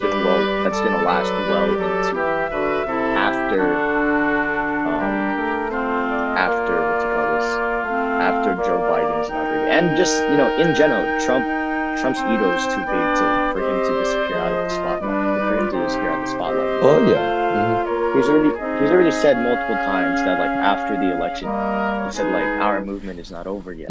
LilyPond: <<
  \new Staff \with { instrumentName = "flute" } { \time 4/4 \tempo 4 = 84 d''2. e''4~ | e''4 a'2 ais'4 | c''8 d''16 dis''16 d''2 f''4 | d''4 g''2.~ |
g''2. dis''8 d''8 | dis''4 d''4 c''4 dis''4 | f''4 cis''4 dis''4 f''4~ | f''2 dis''8. cis''16 b'4 | }
  \new Staff \with { instrumentName = "oboe" } { \time 4/4 b'4 a'8 b'4 a'8 g'8 b'8 | a'8 g'8 fis'2 g'4 | f'1~ | f'8 ais'2.~ ais'8~ |
ais'4 c''4 d''4 c''4~ | c''4 b'4 g'4 c''4~ | c''4 ais'4 gis'2~ | gis'2 ais'4 gis'4 | }
  \new Staff \with { instrumentName = "clarinet" } { \time 4/4 g'4 a'4 g'4. fis'8 | e'4 d'2. | c'4 ais2 c'4 | ais4 dis'2.~ |
dis'2 d'4 g'4 | gis'8 f'8 d'8 dis'16 f'16 dis'4 g'4 | f'2 dis'4 cis'4~ | cis'2 ais4 dis'4 | }
  \new Staff \with { instrumentName = "bassoon" } { \time 4/4 g4. fis8 g8 fis8 e8 d8 | c4 d2 g8 a8~ | a4 ais2 a4 | ais4 dis2. |
dis'4 c'4 b4 c'4 | f4 g4 c4 c'8 ais8 | a4 ais4 c'4 cis'4~ | cis'2 g4 gis4 | }
>>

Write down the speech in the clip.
gonna well that's gonna last well into after um after what do you call this after Joe Biden is inaugurated and just you know in general Trump Trump's ego is too big to for him to disappear out of the spotlight for him to disappear out of the spotlight. You know? Oh yeah. Mm-hmm. He's already he's already said multiple times that like after the election he said like our movement is not over yet